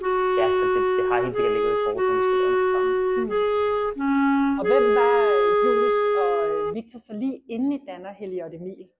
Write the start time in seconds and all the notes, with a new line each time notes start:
0.00 F#4
1.31 G#4
1.94 F#4
3.27 G#4
3.95 C#4
4.61 G#4